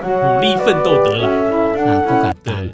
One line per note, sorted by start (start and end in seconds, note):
0.00 0.60 F#3
0.00 0.86 F#4
0.00 0.57 C#5
0.00 0.58 F#5
0.57 1.17 B3
0.57 1.15 B4
0.57 1.16 D5
0.86 1.14 G4
1.16 1.74 C#4
1.16 1.44 F#4
1.16 2.32 A4
1.16 1.76 E5
1.47 1.75 E4
1.74 2.02 D4
1.74 2.04 D4
1.74 2.32 F#5
2.04 2.32 C#4
2.04 2.32 E4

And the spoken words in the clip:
努力奋斗得来的哦。啊，不敢当，